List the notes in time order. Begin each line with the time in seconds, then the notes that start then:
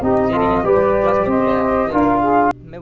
0.00 C4 D#4 G4 D#5
0.32 F4 A4
0.63 G3 G4 B4 D5
1.26 C4 C5 D#5
1.89 D4 F4 A#4 F5
2.20 G#4